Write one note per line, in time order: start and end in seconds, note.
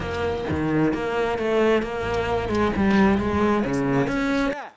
0.00 0.44 A#3
0.49 0.93 D#3
0.93 1.38 A#3
1.38 1.82 A3
1.82 2.49 A#3
2.49 2.71 G#3
2.76 3.18 G3
3.18 3.64 G#3
3.64 4.07 C#3
4.07 4.52 C#4